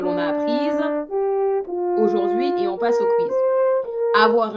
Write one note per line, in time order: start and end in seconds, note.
0.00 1.08 D4
1.08 1.63 G4
1.67 2.77 F4
2.77 3.29 A#4
3.29 3.84 C5
3.84 4.39 A#4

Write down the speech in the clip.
l'on a apprises aujourd'hui et on passe au quiz. Avoir